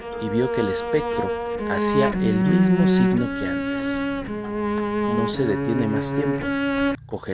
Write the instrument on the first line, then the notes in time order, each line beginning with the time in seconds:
cello
0.00 A#3
1.59 G#3
2.13 F#3
3.17 C#4
4.27 G#3
5.33 C#3
6.41 C#4